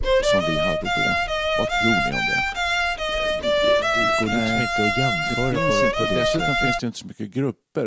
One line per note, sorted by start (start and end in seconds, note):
0.03 0.22 C5
0.22 0.39 D5
0.39 0.82 D#5
0.85 1.27 F5
1.27 1.69 D#5
1.69 2.11 F5
2.11 2.54 G5
2.54 2.97 F5
2.97 3.40 D#5
3.42 3.82 D5
3.82 4.24 E5
4.26 5.53 F5
5.54 5.93 C#5
5.93 6.35 D#5
6.39 6.79 F5